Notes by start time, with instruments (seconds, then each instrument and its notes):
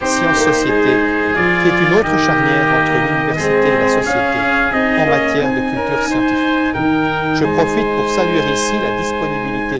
0.00 tuba C4, cello D#4, oboe G4, trumpet C5
0.36 tuba A#3
0.66 tuba G#3, oboe G#4
1.34 tuba F3, cello F4, trumpet D5
2.02 tuba D#3, cello A#3, oboe G4, trumpet D#5
3.35 tuba G#3, cello C4, oboe G#4
4.04 cello C#4, tuba C#4, trumpet F5
4.72 tuba C4, cello D#4, trumpet D#5
5.04 tuba A#3, cello C#4
5.39 tuba C4, cello D#4, trumpet G#5
5.73 tuba C#4, oboe A#4
6.06 tuba D#4, oboe C5
6.73 tuba D#3, oboe A#4, trumpet G5
7.42 tuba G#3, oboe C5, trumpet G#5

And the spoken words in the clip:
science-société, qui est une autre charnière entre l'université et la société en matière de culture scientifique. Je profite pour saluer ici la disponibilité